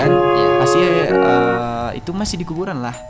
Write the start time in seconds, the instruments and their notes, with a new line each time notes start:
0.00 tuba C#3, saxophone F4, trumpet G#4, clarinet C#5
1.06 tuba F#3, saxophone C#4, trumpet F#4, clarinet A#4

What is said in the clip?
kan? Yeah. Pasti uh, itu masih di kuburan lah.